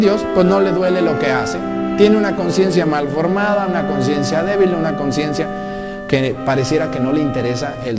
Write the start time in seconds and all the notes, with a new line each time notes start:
0.00 C4 E4 G4 E5
0.41 B3 D4
0.78 A3 C4 A4 F5
1.57 G3 E4 E5
2.37 F3 A4 D5
3.14 G3 B3 G4
6.30 C4 D#5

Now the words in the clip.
Dios, pues no le duele lo que hace. Tiene una conciencia mal formada, una conciencia débil, una conciencia que pareciera que no le interesa el